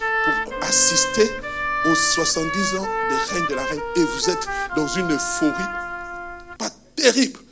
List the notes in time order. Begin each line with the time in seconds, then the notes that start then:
0.00 A4
0.50 C5
1.42 D5
2.33 C#5
2.81 A4
3.27 D5
3.50 C5
3.76 A#4
4.22 A4
4.45 G4
4.68 F4